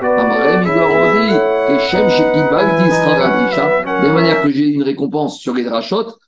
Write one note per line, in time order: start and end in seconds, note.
0.00 0.64 B3
0.00 0.64 F#4
0.00 0.32 B4
0.00 0.64 D5
0.32 0.62 A4
0.62 0.97 C#4
0.62 1.91 E4
0.62 1.26 G#4
0.62 1.28 E5
0.97 1.26 B3
1.26 1.90 A3
1.26 1.90 C#5
1.26 2.55 F#5
1.90 2.57 B3
1.90 2.55 D#4
1.90 3.82 B4
2.56 3.19 E3
2.56 2.88 E4
2.56 3.20 G#5
2.90 3.20 D#4
3.19 4.46 F#3
3.19 3.52 C#4
3.19 3.51 F#5
3.51 3.82 B3
3.51 3.83 E5
3.82 4.46 C#4
3.82 4.47 A#4
3.82 4.17 F#5
4.17 4.47 E5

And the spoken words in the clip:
Amarem, leur ont dit, de manière que j'ai une récompense sur les drachot,